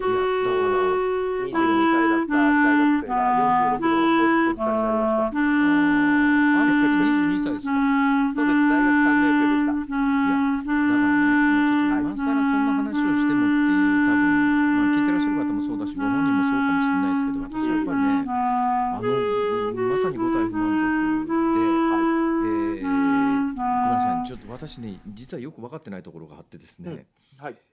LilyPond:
\new Staff \with { instrumentName = "clarinet" } { \time 4/4 \tempo 4 = 79 fis'2 e'4 d'4 | b4 e'4 a4 d'4~ | d'2 cis'4 d'4~ | d'4 cis'4 d'2 |
cis'4 d'2.~ | d'4 cis'2 dis'8 cis'8 | b4 gis'4 fis'8 e'8 dis'4 | e'2 cis'4 b4 | }